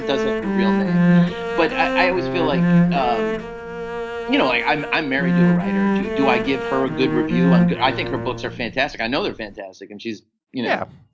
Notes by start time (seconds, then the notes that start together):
0.00 A3
0.43 G3
0.85 F3
1.28 A#3
1.70 C4
2.12 C3
2.51 F3
3.00 A3
3.39 A#3
5.18 F3
5.61 G3
6.03 A3
6.45 A#3
6.88 D#3
7.29 F3
7.72 A#2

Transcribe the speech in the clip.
it does have your real name, but I, I always feel like, um, you know, like I'm I'm married to a writer. Do do I give her a good review? I'm good. I think her books are fantastic. I know they're fantastic, and she's you know Yeah.